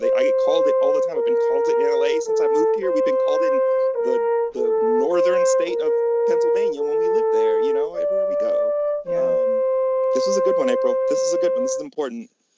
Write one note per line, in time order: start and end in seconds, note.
0.00 1.13 C5
1.13 2.25 A#4
2.25 2.81 A4
2.81 3.94 C5
3.94 4.51 A#4
4.55 5.09 A4
5.09 5.66 C5
5.67 6.76 A#4
6.76 7.89 A4
7.93 9.06 D5
9.06 11.87 C5